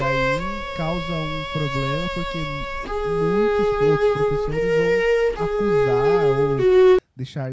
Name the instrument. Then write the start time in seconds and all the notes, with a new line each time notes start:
viola
0.00 C5
0.39 C#5
2.87 G#4
4.52 A#4
5.36 G#4
6.59 F#4